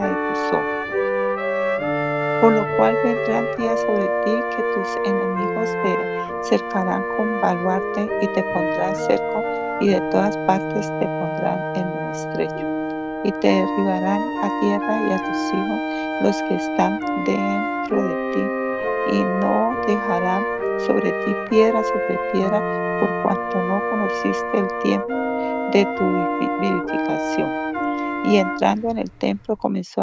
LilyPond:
<<
  \new Staff \with { instrumentName = "trumpet" } { \time 4/4 \tempo 4 = 67 d''4. e''8 f''4 e''4 | d''2 c''4 d''4~ | d''4 dis''4 f''4 g''4~ | g''2. ais''4~ |
ais''8 gis''8 g''2 f''4 | dis''2 d''4 dis''4 | c''4 dis''4 d''2 | f''2 g''4 f''4 | }
  \new Staff \with { instrumentName = "horn" } { \time 4/4 a'4 b'8 cis''8 d''4 cis''4 | d''4 ais'4 a'4 ais'4~ | ais'1~ | ais'1~ |
ais'1 | c''2 ais'2 | c''4 a'4 ais'2~ | ais'1 | }
  \new Staff \with { instrumentName = "trombone" } { \time 4/4 fis'4 g'4 a'4. g'8 | f'1~ | f'4 dis'4. d'8 dis'4~ | dis'2. f'8 dis'8 |
f'4. dis'4. f'4 | g'4 f'2 g'4 | f'1 | dis'4 f'4 dis'4 f'4 | }
  \new Staff \with { instrumentName = "tuba" } { \time 4/4 d'4 g4 d4 a4 | ais2 f4 ais4~ | ais8 gis8 g8 dis8 ais4 dis4~ | dis2 dis'4 d'4~ |
d'4 dis'2 d'4 | c'4 a4 ais4 g4 | a4 f4 ais2 | c'4 d'4 dis'4 d'4 | }
>>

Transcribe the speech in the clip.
de tus ojos. Por lo cual vendrán días sobre ti que tus enemigos te cercarán con baluarte y te pondrán cerco y de todas partes te pondrán en el estrecho y te derribarán a tierra y a tus hijos los que están dentro de ti, y no dejarán sobre ti piedra sobre piedra, por cuanto no conociste el tiempo de tu vivificación. Y entrando en el templo comenzó